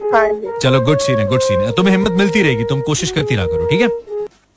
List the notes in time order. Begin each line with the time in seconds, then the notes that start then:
0.00 G#4
0.44 A#4
0.64 C5
0.85 C#5
1.27 C5
1.68 A#4
2.98 F#4
3.16 G#4
3.38 A#4
4.07 G#4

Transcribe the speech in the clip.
चलो गुड सीन है गुड सीन है। तुम्हें हिम्मत मिलती रहेगी तुम कोशिश करती रहा करो ठीक है?